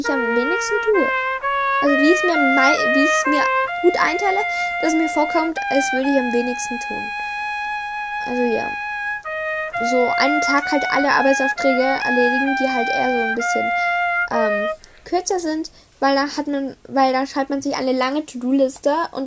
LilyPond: \new Staff \with { instrumentName = "trumpet" } { \time 4/4 \tempo 4 = 130 ais'2 c''4 cis''4 | dis''4 f''4 dis''4 c''4 | f''1 | g''4 gis''2.~ |
gis''1 | dis''4 f''2 fis''4 | gis''4 f''8 fis''8 gis''4 g''4~ | g''4 f''2 dis''4 | }